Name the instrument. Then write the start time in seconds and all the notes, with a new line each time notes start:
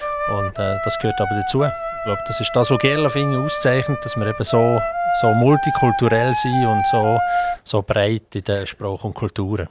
flute
0.00 D5
0.54 E5
1.01 F#5
1.57 E5
2.59 D5
4.46 E5
4.91 F5
5.49 G5
6.03 G#5
6.52 G5
7.03 F5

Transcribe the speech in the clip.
und äh, das gehört aber dazu. Ich glaube, das ist das, was Gerlafingen auszeichnet, dass wir eben so, so multikulturell sind und so, so breit in der Sprache und Kulturen.